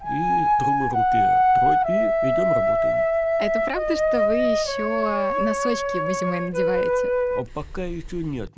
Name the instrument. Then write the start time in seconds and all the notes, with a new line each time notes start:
flute
0.00 G#5
0.92 F#5
1.84 E5
3.72 D#5
4.65 C#5
6.52 B4